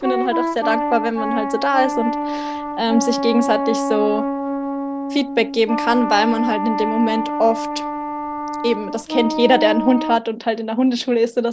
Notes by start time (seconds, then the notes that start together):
0.01 F#4
0.28 E4
0.58 D4
1.12 C#4
1.69 D4
2.82 C#4
5.63 D4
9.06 D#4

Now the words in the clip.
bin dann halt auch sehr dankbar, wenn man halt so da ist und ähm, sich gegenseitig so Feedback geben kann, weil man halt in dem Moment oft eben, das kennt jeder, der einen Hund hat und halt in der Hundeschule ist oder